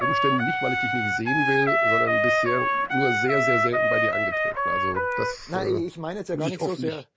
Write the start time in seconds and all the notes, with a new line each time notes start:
0.00 C#5
0.39 F#5
1.25 G#5
1.66 E5
2.06 D#5
2.45 C#5
2.89 F#5
3.28 E5
3.72 D#5
4.12 E5
4.32 D#5
4.55 C#5
4.95 B4